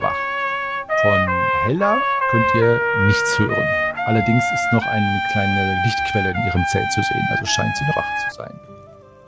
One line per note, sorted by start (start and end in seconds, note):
0.00 0.87 C#5
0.88 1.27 D#5
1.27 1.71 C5
1.79 2.20 C#5
2.20 2.61 C5
2.61 3.48 A#4
3.48 3.92 D#5
3.96 4.81 F5
4.81 6.33 G5
6.33 6.55 F5
6.56 7.43 G5
7.45 8.32 G#5